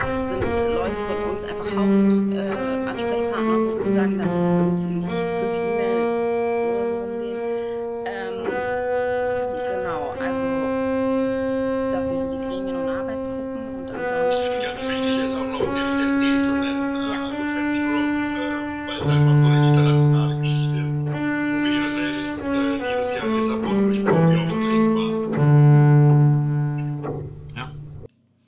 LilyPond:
\new Staff \with { instrumentName = "double bass" } { \time 4/4 \tempo 4 = 71 c'8 ais8 gis4 g4 c'8 ais8 | a8 g8 f4 ais2~ | ais2 b2 | c'1~ |
c'8 b4 c'4 cis'4.~ | cis'8 d'2 d4.~ | d4 d'4. cis'8 b8 a8 | g8 e8 a4 d2 | }